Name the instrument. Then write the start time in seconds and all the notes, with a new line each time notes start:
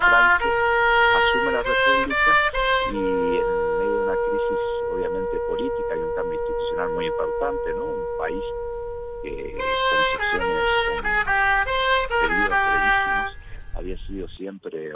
oboe
0.00 F4
0.40 A#4
1.64 C5
2.09 D5
2.53 C5
2.93 A#4
9.58 C5
10.18 G#4
10.39 A#4
11.03 G#4
11.25 G4
11.66 C5
12.10 A#4
12.28 G#4
12.50 G4